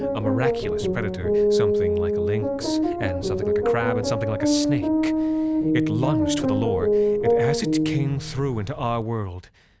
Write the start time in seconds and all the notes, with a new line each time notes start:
0.00 C#4
0.23 C4
0.41 A#3
0.61 G#3
0.82 F#3
1.23 G#3
2.41 C#4
2.63 D#4
2.83 F4
3.01 C#4
3.23 F#3
3.40 G#3
3.62 A#3
3.81 B3
4.02 C#4
4.39 D4
4.82 D#4
5.61 D#3
6.02 D#4
6.19 D4
6.42 C4
6.63 A#3
6.79 G#3
7.23 A#3
7.62 D#3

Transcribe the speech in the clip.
a miraculous predator, something like a lynx, and something like a crab, and something like a snake. It lunged for the lure, and as it came through into our world,